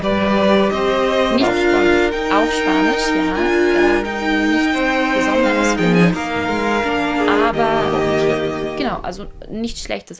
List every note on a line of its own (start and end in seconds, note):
0.00 0.70 G3
0.00 1.41 G4
0.00 0.72 B4
0.00 0.70 D5
0.70 1.41 C4
0.70 1.42 C5
0.70 1.40 D#5
1.40 2.13 D4
1.40 2.11 F4
1.40 4.72 A#4
1.40 2.10 F5
2.11 3.35 D#4
2.11 3.34 D#4
2.11 3.33 G5
3.34 4.04 D4
3.34 4.03 F4
3.34 4.04 G#5
4.03 6.82 D#4
4.03 4.74 D#4
4.03 5.42 G5
4.72 5.43 C4
4.72 5.76 C5
5.42 5.77 G#3
5.42 5.77 F5
5.76 6.13 F3
5.76 6.11 G#4
5.76 5.93 G5
5.93 6.11 G#5
6.13 6.48 A#3
6.13 7.18 A#4
6.13 7.52 F5
6.48 6.83 G#3
6.83 7.51 A#3
6.83 7.53 D4
7.18 7.52 G#4
7.51 8.91 D#3
7.51 8.93 A#3
7.51 8.92 G4
7.51 8.92 D#5